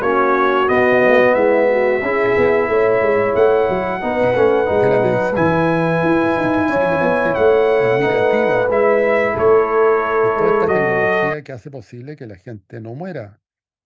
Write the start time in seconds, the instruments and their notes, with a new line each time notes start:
0.00 tuba A#3, trombone C#4, horn F#4, trumpet C#5
0.67 trombone B3, tuba B3, trumpet D#5
1.34 tuba G#3, horn E4, trumpet E5
1.69 horn F#4
2.02 tuba C#4, trombone E4, horn G#4
2.37 tuba B3
2.68 tuba A3, horn C#5
3.01 tuba G#3
3.35 tuba A3, trumpet F#5
3.69 tuba F#3
4.00 tuba B3, trombone D#4, horn B4
4.35 tuba A3, trombone C#4
4.65 tuba G#3, trombone D#4
5.02 tuba F#3
5.35 tuba E3, trombone E4, trumpet G#5
6.03 tuba E4
6.37 tuba D#4
6.68 tuba C#4, horn C#5
7.01 tuba B3
7.34 tuba A3, trumpet F#5
8.01 trombone D#4, horn B4
8.69 tuba G#3, trombone E4, trumpet E5
9.33 tuba A3, horn A4, trumpet C#5
10.36 tuba G#3
10.67 tuba F#3, trombone F#4, trumpet D#5